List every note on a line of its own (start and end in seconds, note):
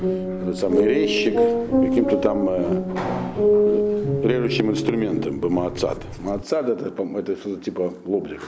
0.00 0.67 F#3
0.69 1.34 G#3
1.34 1.67 A#3
1.71 2.01 C4
2.01 2.67 C#4
2.67 3.35 F#3
3.36 4.03 G#3
4.03 5.38 C#3